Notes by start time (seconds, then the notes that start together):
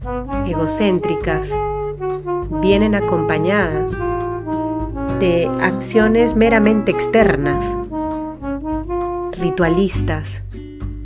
0.03 B3
0.25 C#4
0.50 D#4
0.99 G#4
1.23 F#4
1.47 G#4
1.96 F#4
2.22 F4
2.47 D#4
2.96 G#4
3.68 F#4
3.95 F4
4.42 D#4
4.90 C#4
5.39 C4
5.89 F4
6.13 D#4
6.40 C#4
6.90 G#4
7.14 G4
7.38 F4
7.87 D#4
8.37 C#4
8.61 D#4
8.84 F4
9.35 F#4
9.61 F4